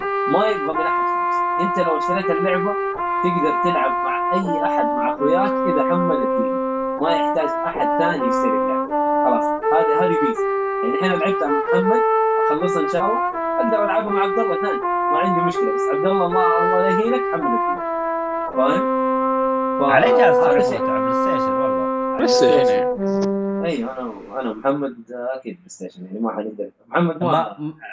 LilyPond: \new Staff \with { instrumentName = "trombone" } { \time 4/4 \tempo 4 = 81 g'4 f'2 g'4 | f'2 d'4 c'4~ | c'4. d'8 e'8 d'8 c'4 | d'4 a'4 g'4. a'16 ais'16 |
a'4 g'8 f'8 e'4 g'4 | f'4 g'4 a'4 g'8 f'8 | e'4 c'2 b4 | c'2 b4 g4 | }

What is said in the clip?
ما يبغى من أحد فلوس. أنت لو اشتريت اللعبة تقدر تلعب مع أي أحد مع أخوياك إذا حمل الديمو ما يحتاج أحد ثاني يشتري اللعبة. خلاص. هذه هذه ميزة. يعني الحين لعبتها مع محمد أخلصها إن شاء الله أقدر ألعبها مع عبد الله ثاني. ما عندي مشكلة بس عبد الله الله الله لا يهينك حمل ال demo فاهم؟ ف- على اي جهاز تلعبوه شيء. على PlayStation والله. على PlayStation أيوه أنا أنا ومحمد أكيد PlayStation يعني ما حنقدر محمد ما, ما